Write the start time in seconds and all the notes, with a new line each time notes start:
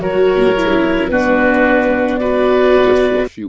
0.00 F#3 F#4 A#4 C#5
0.55 E4
1.08 B3 D4 F#4 B4
2.17 F#4 B4 D5